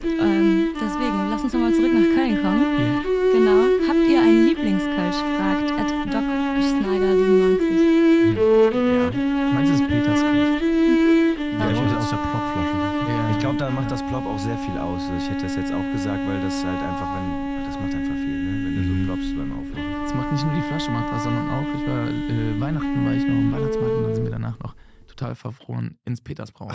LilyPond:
\new Staff \with { instrumentName = "viola" } { \time 4/4 \tempo 4 = 79 e'4 d'4 e'4 d'4 | fis'4 e'4 d'2 | cis'4 fis'4 e'4 a8 b8 | cis'4 d'4 e'4 d'4~ |
d'2 cis'2~ | cis'1~ | cis'2 d'2~ | d'2 cis'4 a4 | }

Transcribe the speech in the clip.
Ähm, deswegen, lass uns nochmal zurück nach Köln kommen. Yeah. Genau. Habt ihr einen Lieblingskölsch? fragt at Doc Snyder 97. Hm. Ja. Meinst du, es ist Peters Kölsch? Mhm. Ja, ich hätte aus der Plopflasche. ist das. Ja, Ich glaube, da macht ja. das Plop auch sehr viel aus. Also Ich hätte das jetzt auch gesagt, weil das halt einfach, wenn, das macht einfach viel, ne? Wenn du Mhm. so ploppst beim Aufmachen. Es macht nicht nur die Flasche macht was, sondern auch, ich war, äh, Weihnachten war ich noch im Weihnachtsmarkt und dann sind wir danach noch total verfroren ins Petersbrauhaus.